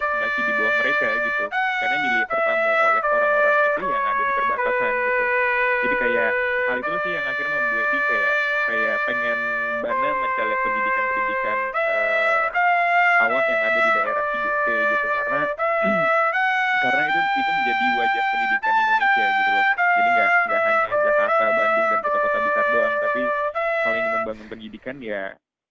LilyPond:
\new Staff \with { instrumentName = "trumpet" } { \time 4/4 \tempo 4 = 79 d''2 fis''4 e''4 | d''4 cis''4 b'2~ | b'4 d''2.~ | d''4 c''2~ c''8 e''8~ |
e''8 f''4 e''4 d''4.~ | d''8 e''4 fis''4 g''4.~ | g''8 a''8 g''4 f''4 e''8 d''8 | e''4 d''2 e''4 | }